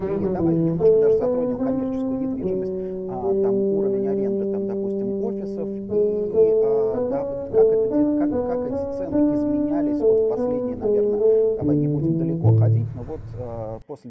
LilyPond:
\new Staff \with { instrumentName = "tuba" } { \time 4/4 \tempo 4 = 150 g8 fis8 e4 a4 b4 | c'2 fis2 | g1~ | g2~ g8. gis4 a16~ |
a4~ a16 b8 cis'4 a4 d'16~ | d'8. b4 cis'4 d'4~ d'16~ | d'4 a4 b4 gis4 | a4 d4 e4 a,4 | }